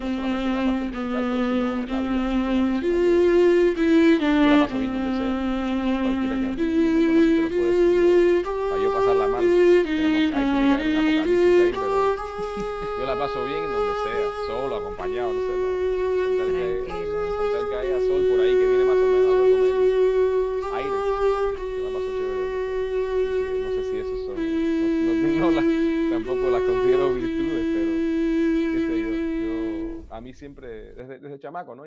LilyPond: \new Staff \with { instrumentName = "viola" } { \time 4/4 \tempo 4 = 64 c'4 b4 c'4 f'4 | e'8 d'8 c'2 e'4 | f'4 g'4 f'8 dis'8 cis'8 dis'8 | f'8 g'8 gis'2. |
fis'2 gis'4 fis'4~ | fis'2 g'4 fis'4~ | fis'2 e'2 | fis'4 e'2. | }